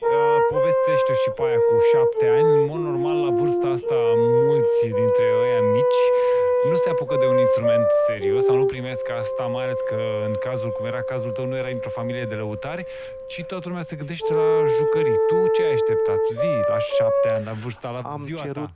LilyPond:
\new Staff \with { instrumentName = "horn" } { \time 4/4 \tempo 4 = 110 ais'4 c''4. ais'4. | a'4 f'2 ais'4~ | ais'4 b'2.~ | b'4 c''4 d''4 g'4 |
c''1~ | c''1~ | c''2 a'2~ | a'2 d''4 cis''4 | }